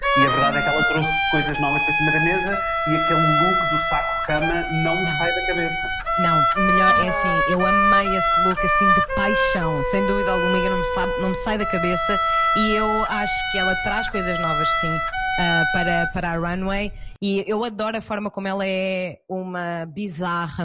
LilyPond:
\new Staff \with { instrumentName = "oboe" } { \time 4/4 \tempo 4 = 119 cis''8 dis''8 f''4 g''4 gis''4~ | gis''4 e''2.~ | e''8 fis''16 g''16 fis''2. | e''4 d''4 cis''4 d''4 |
e''4 d''4 c''4 b'4~ | b'2. e''4~ | e''2 fis''2 | e''2 fis''2 | }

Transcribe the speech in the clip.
E a verdade é que ela trouxe coisas novas para cima da mesa e aquele look do saco-cama não, Não. sai da cabeça. Não, melhor é assim, eu amei esse look assim de paixão, sem dúvida alguma, não me, sabe, não me sai da cabeça e eu acho que ela traz coisas novas sim. Ah, para, para a runway e eu adoro a forma como ela é uma bizarra